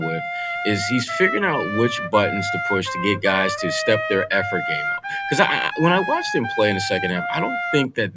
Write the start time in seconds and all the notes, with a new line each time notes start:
0.00 F5
1.07 E5
1.40 D5
2.12 F5
2.85 C5
3.24 D5
3.57 D#5
4.30 F5
5.02 G5
5.70 G#5
6.43 G5
7.14 F5